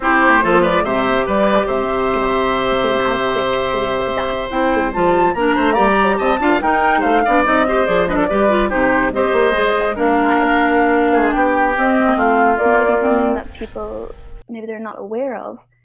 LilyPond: <<
  \new Staff \with { instrumentName = "flute" } { \time 4/4 \tempo 4 = 143 c''4. d''8 e''4 d''4 | e''1~ | e''2~ e''8. g''4 a''16~ | a''8. ais''2 a''4 g''16~ |
g''8. f''4 dis''4 d''8 dis''16 d''8~ | d''8. c''4 dis''2 f''16~ | f''2. g''4 | dis''4 f''4 d''2 | }
  \new Staff \with { instrumentName = "oboe" } { \time 4/4 g'4 a'8 b'8 c''4 b'4 | c''1~ | c''1~ | c''8. ais'8 c''8 d''4 dis''8 f''8 ais'16~ |
ais'8. c''8 d''4 c''4 b'16 a'16 b'16~ | b'8. g'4 c''2 ais'16~ | ais'2~ ais'8 gis'8 g'4~ | g'4 f'2. | }
  \new Staff \with { instrumentName = "clarinet" } { \time 4/4 e'4 f'4 g'2~ | g'1~ | g'2~ g'8. e'4 f'16~ | f'8. d'4 g'4. f'8 dis'16~ |
dis'4~ dis'16 d'8 dis'8 g'8 gis'8 d'8 g'16~ | g'16 f'8 dis'4 g'4 gis'4 d'16~ | d'1 | c'2 ais4 c'4 | }
  \new Staff \with { instrumentName = "bassoon" } { \time 4/4 c'4 f4 c4 g4 | c1~ | c2~ c8. c'4 f16~ | f8. ais8 a8 g4 c'8 d'8 dis'16~ |
dis'8. a8 b8 c'4 f4 g16~ | g8. c4 c'8 ais8 gis4 ais16~ | ais2. b4 | c'4 a4 ais2 | }
>>